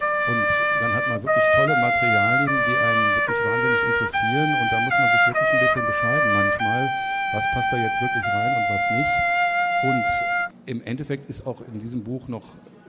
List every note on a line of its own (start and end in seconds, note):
0.00 1.21 D5
1.26 1.67 D#5
1.67 2.47 F5
2.47 3.27 D5
3.27 4.09 A#4
4.12 4.90 G5
4.90 5.31 F5
5.33 5.75 D#5
5.75 6.58 D5
6.58 8.22 G5
8.22 10.48 F5